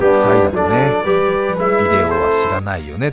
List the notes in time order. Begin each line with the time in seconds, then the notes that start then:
0.00 G3 B3 D4 G4
0.51 F#3 D4 A4 D5
1.03 G3 G4 B4
1.58 G#3 E4 E5
2.06 A3 A4 C5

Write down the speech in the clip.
6歳だとね。そうですね。ビデオは知らないよね。